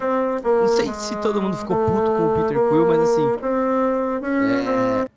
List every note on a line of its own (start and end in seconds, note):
0.00 0.40 C4
0.43 0.85 A#3
0.85 1.68 G#3
1.68 2.53 A3
2.53 3.37 A#3
3.41 4.21 C4
4.21 4.63 C#4
4.64 5.06 C4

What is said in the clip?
Não sei se todo mundo ficou puto com o Peter Quill, mas assim. É...